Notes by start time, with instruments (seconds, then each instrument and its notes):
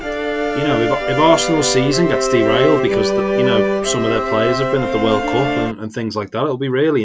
0.00 cello D4, viola A4, violin D5 F5
0.97 cello B3, viola G4
1.90 cello C4, violin C5 E5
2.86 cello G3, violin B4 D5
3.83 cello C4, violin C5 E5
4.76 cello A3, viola C4, violin F5
5.22 viola D4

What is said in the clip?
You know, if if Arsenal's season gets derailed because the, you know some of their players have been at the World Cup and, and things like that, it'll be really